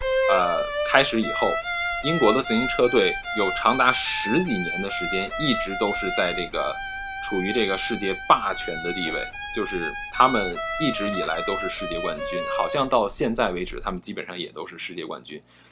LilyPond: \new Staff \with { instrumentName = "violin" } { \time 4/4 \tempo 4 = 148 c''4 d''2 e''4 | f''4 e''4 f''4 g''4 | f''4 g''4 a''4 g''4 | f''4 e''4 f''2 |
g''1~ | g''4 fis''2 gis''4~ | gis''4 fis''4 e''4 dis''8 e''16 fis''16 | e''4 dis''4 cis''2 | }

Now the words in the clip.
呃开始以后，英国的自行车队有长达十几年的时间一直都是在这个处于这个世界霸权的地位。就是他们一直以来都是世界冠军，好像到现在为止，他们基本上也都是世界冠军。